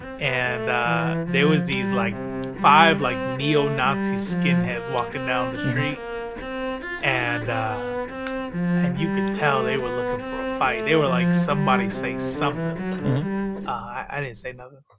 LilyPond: \new Staff \with { instrumentName = "cello" } { \time 4/4 \tempo 4 = 141 c'8 b8 a4 e4 f4 | g4 c4 g4 c'4 | a4 g4 f4 ais4 | c'4 d'8 c'8 ais4 c'4 |
f'8 e'8 d'8 c'8 b4 c'4 | f4 g4 a4 b4 | c'4 a4 f4 g4 | c4 d8 e8 fis8 d8 g4 | }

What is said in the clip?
and uh there was these like five like neo-Nazi skinheads walking down the mm-hmm. street, mm-hmm. and uh and you could tell they were looking for a fight. They were like, somebody say something. Mm-hmm. Uh, I, I, didn't say nothing.